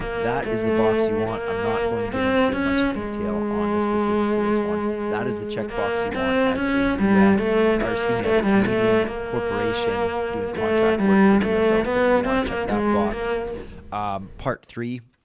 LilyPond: \new Staff \with { instrumentName = "cello" } { \time 4/4 \tempo 4 = 142 ais4 a2 ais4~ | ais4 c'4 cis'4 gis4~ | gis1~ | gis4. ais4 c'4 cis'8~ |
cis'8 g4 a4 ais4 a8 | g8 a4 ais2~ ais8~ | ais4 a4 g4 a4 | b4 c'8 ais8 gis4 ais4 | }